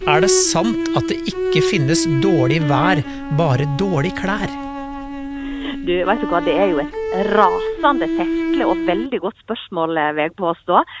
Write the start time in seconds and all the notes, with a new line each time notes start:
0.01 F#4
0.44 E4
1.31 F#4
1.73 E4
2.58 D4
3.03 C#4
6.04 D4
6.92 A4
7.77 E4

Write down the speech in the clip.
Er det sant at det ikke finnes dårlig vær, bare dårlig klær? Du, vet du hva, Det er jo et rasende festlig og veldig godt spørsmål, eh, vil jeg påstå.